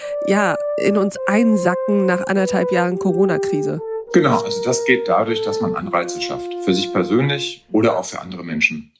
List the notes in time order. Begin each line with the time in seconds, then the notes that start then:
0.00 D5
1.15 C5
2.34 B4
2.88 G4
3.77 A4
4.07 A#4
5.23 A4
5.82 F4